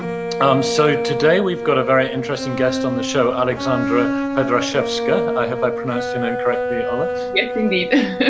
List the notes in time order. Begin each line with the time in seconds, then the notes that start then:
0.00 A#3
2.33 C4
3.55 C#4
4.72 A#3
5.89 B3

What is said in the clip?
Um, so today we've got a very interesting guest on the show, Alexandra Pedraszewska. I hope I pronounced your name correctly, Ola. Yes, indeed.